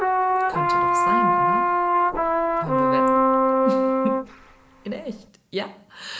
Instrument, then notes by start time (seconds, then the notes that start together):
trombone
0.00 F#4
0.54 F4
2.16 E4
2.66 C4